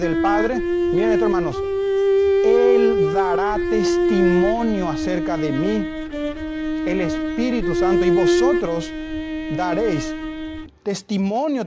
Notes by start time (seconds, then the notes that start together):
0.00 E4
0.51 F4
1.52 G4
3.54 F4
4.57 D#4
6.10 D4
6.35 D#4
7.62 F4
8.63 D#4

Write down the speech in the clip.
del Padre. Miren esto, hermanos. Él dará testimonio acerca de mí, el Espíritu Santo, y vosotros daréis testimonio